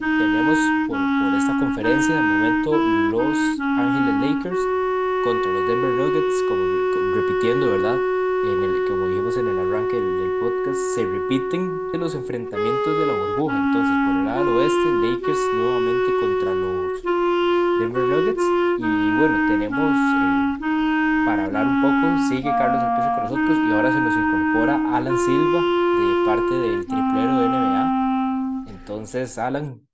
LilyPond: \new Staff \with { instrumentName = "clarinet" } { \time 4/4 \tempo 4 = 67 dis'4 cis'4 dis'4 e'8 dis'8 | cis'4 fis'2.~ | fis'1~ | fis'2 gis'4 cis'4 |
f'4 fis'2 f'4 | fis'8 f'8 dis'4 cis'4 dis'4 | cis'4 ais4 dis'2 | f'2 c'2 | }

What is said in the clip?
Tenemos por, por esta conferencia de momento los Ángeles Lakers contra los Denver Nuggets, como re- co- repitiendo, ¿verdad? En el, como dijimos en el arranque del, podcast, se repiten los enfrentamientos de la burbuja. Entonces, por el lado del oeste, Lakers nuevamente contra los Denver Nuggets. Y bueno, tenemos eh, para hablar un poco. Sigue Carlos El Peso con nosotros y ahora se nos incorpora Alan Silva de parte del triplero de NBA. Entonces, Alan,